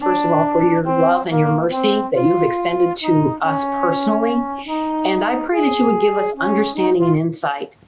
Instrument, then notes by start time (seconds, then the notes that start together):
saxophone
0.00 D4
0.82 C4
1.28 A#3
1.69 C4
2.12 F4
2.99 D#4
3.38 C#4
4.64 D#4
5.51 G#4
6.33 C#4
6.74 D#4
6.95 F4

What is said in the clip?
first of all, for your love and your mercy that you've extended to us personally. And I pray that you would give us understanding and insight